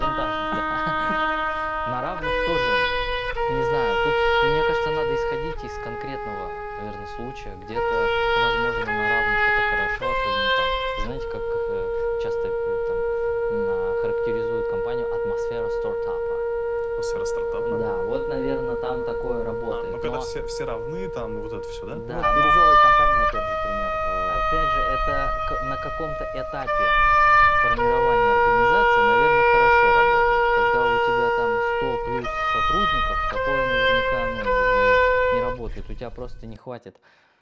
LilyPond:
\new Staff \with { instrumentName = "oboe" } { \time 4/4 \tempo 4 = 54 dis'2 b'4 ais'4~ | ais'4 gis'2 ais'4 | gis'4 c''4 ais'2~ | ais'1~ |
ais'1 | d''4 dis''2. | d''4 ais'2.~ | ais'4 dis''4 c''4 b'4 | }